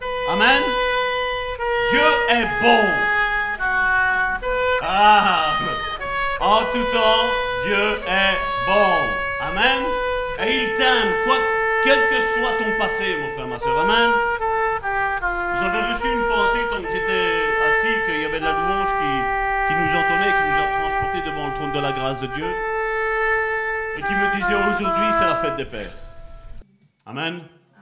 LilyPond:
\new Staff \with { instrumentName = "oboe" } { \time 4/4 \tempo 4 = 75 b'2 ais'4 gis'4~ | gis'8 fis'4 b'8 dis''4. cis''8 | b'2 cis''2 | b'4 a'2.~ |
a'4 ais'4 a'8 g'8 f'4 | ais'4 a'2 g'4~ | g'1 | a'2 g'8 f'8 e'4 | }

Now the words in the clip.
Amen. Dieu est bon. Ah, en tout temps, Dieu est bon. Amen. Et il t'aime, quoi, quel que soit ton passé, mon frère, ma soeur. Amen. J'avais reçu une pensée tant que j'étais assis, qu'il y avait la louange qui, qui nous entonnait, qui nous a transportés devant le trône de la grâce de Dieu, et qui me disait aujourd'hui, c'est la fête des pères. Amen.